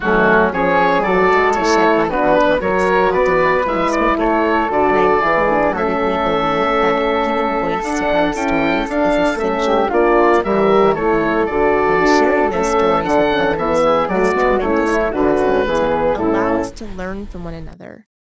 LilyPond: <<
  \new Staff \with { instrumentName = "oboe" } { \time 4/4 \tempo 4 = 115 fis'4 cis''4 d''4 cis''4 | b'4 cis''4 d''4 e''8 d''8 | cis''4 d''2 e''4~ | e''2. fis''4 |
g''4 f''4 e''4 d''4 | e''4 cis''4 d''2 | e''4 fis''4 e''4 d''4 | cis''4 b'2 a'4 | }
  \new Staff \with { instrumentName = "flute" } { \time 4/4 cis'4 gis'4 a'2 | fis'8 b'8 ais'4 b'2 | a'2 gis'4 a'4~ | a'1~ |
a'2~ a'8 g'8 f'4 | ais'4 a'2.~ | a'2~ a'8 gis'8 fis'4 | e'4 fis'4 gis'4 e'4 | }
  \new Staff \with { instrumentName = "horn" } { \time 4/4 a4 cis'4 fis'4 e'4 | d'4 fis'2 e'4~ | e'4 fis'4 e'8 d'8 cis'4~ | cis'2. d'4 |
e'4 d'4 cis'4 d'4 | g'4 e'4 fis'2 | cis'4 d'8 cis'8 b4 a8 b8 | cis'8 e'8 d'8 cis'8 b4 cis'4 | }
  \new Staff \with { instrumentName = "bassoon" } { \time 4/4 fis4 f4 fis8 gis8 a4 | b4 fis4 b4 gis4 | a4 d4 e4 a4~ | a2. d'4 |
cis'4 d'4 a4 ais4 | g4 a4 d4 d'4 | a4 d4 e4 fis8 gis8 | a4 d4 e4 a,4 | }
>>